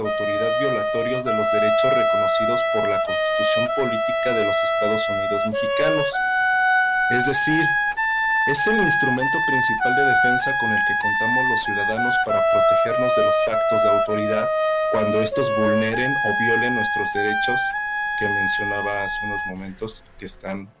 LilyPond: \new Staff \with { instrumentName = "clarinet" } { \time 4/4 \tempo 4 = 98 dis''2 e''2~ | e''4 dis''4 e''2~ | e''4 cis''4 fis''2 | gis''4 a''4 gis''4 a''4 |
fis''4 gis''4 a''4 gis''8 fis''8 | e''4 dis''4 e''4 dis''4~ | dis''4 cis''4 gis''2 | g''4 gis''2. | }